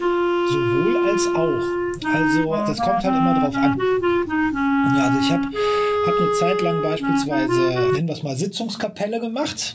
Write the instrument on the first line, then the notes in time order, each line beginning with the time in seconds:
clarinet
0.00 F4
2.01 D#4
2.48 G#3
2.76 A#3
3.03 C4
3.50 C#4
3.76 F#4
4.00 F4
4.26 D#4
4.51 C#4
5.52 G#4
6.99 C#4
7.28 D#4
7.47 F4
7.72 F#4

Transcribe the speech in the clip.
Sowohl als auch. Also das kommt halt immer drauf an. Ja, also ich habe hab eine Zeit lang beispielsweise, nennen wir es mal, Sitzungskapelle gemacht.